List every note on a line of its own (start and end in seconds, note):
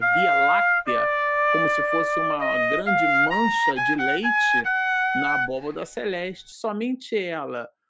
0.00 0.85 F5
0.85 2.39 D5
2.39 2.83 D#5
2.86 3.30 F5
3.30 3.74 A#5
3.75 3.97 G#5
3.98 4.20 F#5
4.22 4.64 G#5
4.64 5.52 F#5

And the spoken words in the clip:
Via Láctea, como se fosse uma grande mancha de leite na abóbada celeste, somente ela,